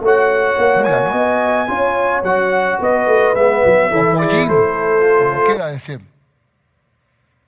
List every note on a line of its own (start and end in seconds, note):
0.00 0.56 A3
0.00 1.67 F#4
0.00 1.11 C#5
0.06 0.83 F#5
0.57 1.13 A#3
0.83 2.22 G#5
1.11 1.68 B3
1.11 1.67 D#5
1.67 2.22 C#4
1.67 2.23 F4
1.67 2.79 C#5
2.22 2.78 F#3
2.22 3.35 F#4
2.22 2.79 F#5
2.80 3.06 B3
2.80 3.89 B4
2.80 3.35 D#5
3.06 3.34 A3
3.34 3.62 G#3
3.34 3.91 B3
3.34 4.17 E5
3.65 3.90 F#3
3.89 4.46 E3
3.89 5.00 E4
3.89 4.17 A4
4.17 4.46 G#4
4.17 4.45 D5
4.47 5.57 A3
4.47 5.57 A4
4.47 5.57 C5
5.00 5.56 F4